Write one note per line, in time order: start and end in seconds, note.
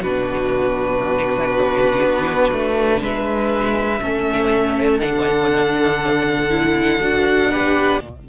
0.00 2.00 B2
0.00 4.01 D4
0.00 3.01 F#4
0.00 3.02 B4
2.01 2.51 B3
2.51 3.00 A3
3.00 4.00 G#3
3.00 4.01 B4
3.00 5.00 E5
4.01 5.01 A3
4.01 5.00 C#4
4.01 7.50 A4
5.00 7.01 D3
5.00 6.49 D4
5.00 8.00 F#5
6.49 6.99 E4
7.00 8.01 D4
7.00 7.50 F#4
7.50 8.01 G4
7.50 8.00 B4